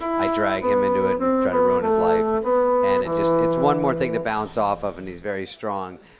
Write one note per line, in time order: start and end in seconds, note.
0.00 0.60 E4
0.60 1.18 B3
1.18 1.49 C4
1.50 1.81 B3
1.81 2.42 A3
2.42 3.04 B3
3.04 4.26 E3